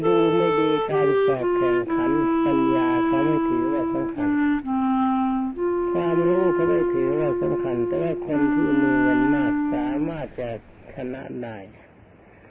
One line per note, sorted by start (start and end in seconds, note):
0.00 0.89 A4
0.89 1.36 G4
1.38 1.85 F4
1.85 4.14 E4
4.14 4.60 D4
4.62 5.53 C4
5.53 8.29 F4
8.29 10.14 D4